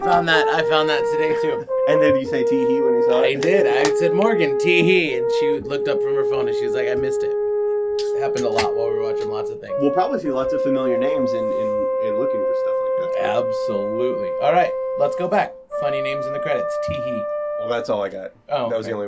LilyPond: \new Staff \with { instrumentName = "horn" } { \time 4/4 \tempo 4 = 107 g'8 a'8 ais'2 c''4 | ais'2 gis'2~ | gis'4 ais'4 gis'2~ | gis'1~ |
gis'4~ gis'16 cis''4 c''4.~ c''16~ | c''1~ | c''1 | d''1 | }